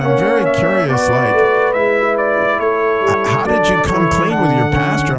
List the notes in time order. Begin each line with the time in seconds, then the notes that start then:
0.00 A#3 C#4 C#5 F#5
0.44 E5
0.87 B3 F#4 B4 D5
1.32 A3
1.73 G#3 E4 E5
2.17 D5
2.58 A3 A4 C#5
3.00 G3
3.44 F#3 D4 D5
3.86 E3 C#5
3.92 E4
4.28 D3 D4 F#5
4.73 C#4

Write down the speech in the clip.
I'm very curious. Like how did you come clean with your pastor? I